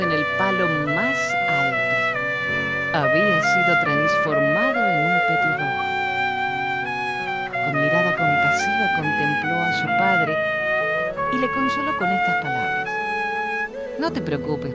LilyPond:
\new Staff \with { instrumentName = "trumpet" } { \time 4/4 \tempo 4 = 140 d''2 e''4 f''4 | e''4 d''2 dis''4 | f''4 d''4 dis''4 f''4~ | f''4 g''2. |
gis''4 g''8 f''8 dis''4 f''4 | g''4 gis''4 fis''4 f''4 | dis''2 cis''2 | f''4 fis''4 gis''2 | }